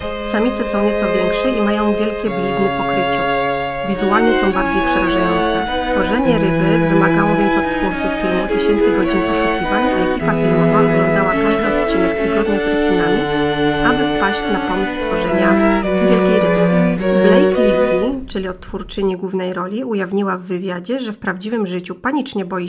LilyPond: <<
  \new Staff \with { instrumentName = "violin" } { \time 4/4 \tempo 4 = 106 dis''1 | f''2. fis''4 | gis''4 fis''2 gis''4~ | gis''1 |
fis''2 e''2~ | e''2 fis''2~ | fis''2. e''4 | d''2 cis''4 dis''4 | }
  \new Staff \with { instrumentName = "violin" } { \time 4/4 c''1 | cis''2.~ cis''8 c''8 | cis''2 b'2~ | b'2 dis''4 gis'4 |
cis''4 b'8 fis'8 gis'2 | a'1~ | a'2 b'4. ais'8 | b'2 ais'4 b'4 | }
  \new Staff \with { instrumentName = "viola" } { \time 4/4 gis'1~ | gis'2. fis'4 | e'2 dis'4 e'4~ | e'2 dis'4 e'4~ |
e'4 dis'4 b2 | cis'8 d'8 e'8 cis'8 d'2~ | d'2. e'4 | fis'4 gis'8 b8 fis'2 | }
  \new Staff \with { instrumentName = "cello" } { \time 4/4 gis1 | cis2. dis'4 | cis'8 b8 a4 b4 e4~ | e4 e'8 dis'8 cis'8 c'8 cis'8 b8 |
a4 b4 e2 | a8 b8 cis'8 a8 d'4 d4~ | d4 d'8 cis'8 b8 a8 g4 | fis4 f4 fis4 b4 | }
>>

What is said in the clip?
Samice są nieco większe i mają wielkie blizny po kryciu. Wizualnie są bardziej przerażające. Tworzenie ryby wymagało więc od twórców filmu tysięcy godzin poszukiwań, a ekipa filmowa oglądała każdy odcinek tygodnia z rekinami, aby wpaść na pomysł stworzenia wielkiej ryby. Blake Lively, czyli odtwórczyni głównej roli, ujawniła w wywiadzie, że w prawdziwym życiu panicznie boi